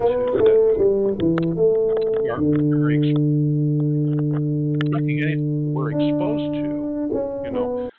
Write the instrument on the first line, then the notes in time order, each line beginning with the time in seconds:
tuba
0.00 B3
0.38 A3
0.78 G3
1.19 E3
1.56 A3
2.36 D3
5.91 D4
7.12 C#4
7.53 B3